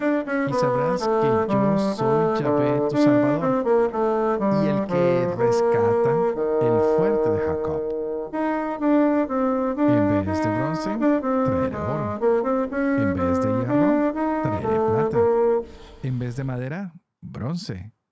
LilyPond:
\new Staff \with { instrumentName = "bassoon" } { \time 4/4 \tempo 4 = 123 d'8 cis'8 b4 a4 g4 | a4 d4 d'4 c'8 ais8 | a4 g4 f4 ais4~ | ais4 dis2.~ |
dis4 dis'4 d'4 c'4 | d'4 dis'4. d'8 c'4 | gis4 ais8 c'8 cis'4 c'4 | d'4 dis'4 a4 ais4 | }